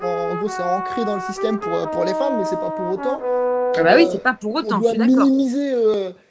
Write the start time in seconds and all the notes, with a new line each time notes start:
0.00 G#4
0.46 F#4
1.36 G4
1.61 G#4
1.83 D#4
2.96 C#4
3.19 B3